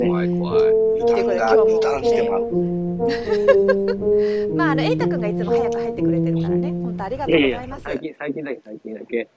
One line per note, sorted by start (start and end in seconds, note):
0.00 0.50 F3
0.50 1.00 A3
1.00 1.47 A#3
1.47 1.97 A3
2.02 2.50 A#3
2.50 2.99 F3
2.99 3.24 A#3
3.25 3.49 G#3
3.49 3.99 G3
4.00 4.49 G#3
4.49 4.98 D#3
4.99 5.47 F3
5.47 5.96 A#3
5.98 6.46 E3
6.46 6.96 F3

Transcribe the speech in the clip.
ね。怖い怖い。油ということ断がで今日も油断してまう。まああの瑛太くんがいつも早く入ってくれてるからね。本当ありがいやいやとうございます。最近最近だけ最近だけ。